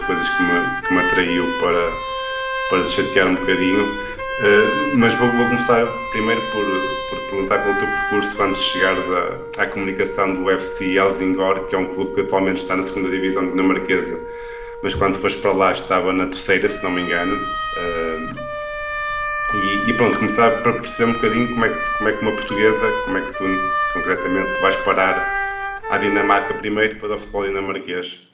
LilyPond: \new Staff \with { instrumentName = "oboe" } { \time 4/4 \tempo 4 = 72 g'4 a'8 b'8 c''2 | b'4 c''4 g'4 c''4~ | c''4 g'4 c''4 ais'4~ | ais'1~ |
ais'1 | dis''2 d''2~ | d''4 dis''4 d''8 c''8 b'4 | d''4 c''4 g'4 a'4 | }